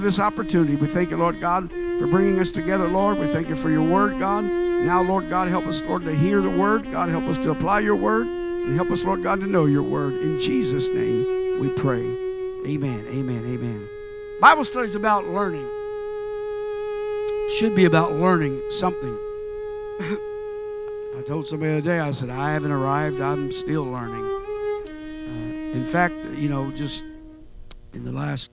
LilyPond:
\new Staff \with { instrumentName = "viola" } { \time 4/4 \tempo 4 = 70 dis'2 f'4 dis'8 d'8 | c'4 f'4 dis'4 cis'4 | c'4 f'2 fis'4~ | fis'2. gis'4~ |
gis'1~ | gis'1~ | gis'2 fis'2 | g'8 gis'8 dis'2. | }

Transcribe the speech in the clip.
this opportunity. We thank you, Lord God, for bringing us together, Lord. We thank you for your word, God. Now, Lord God, help us, Lord, to hear the word. God, help us to apply your word. And help us, Lord God, to know your word. In Jesus' name we pray. Amen. Amen. Amen. Bible studies about learning. Should be about learning something. I told somebody the other day, I said, I haven't arrived. I'm still learning. Uh, in fact, you know, just in the last